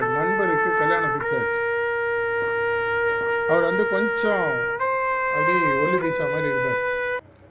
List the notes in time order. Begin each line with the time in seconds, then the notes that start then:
0.00 A4
1.21 A#4
4.79 C5
6.01 B4